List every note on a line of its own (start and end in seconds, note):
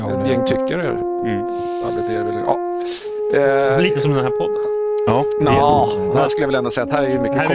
0.00 0.75 C4
0.78 3.00 F4
3.00 6.75 G#4
6.78 7.49 C#4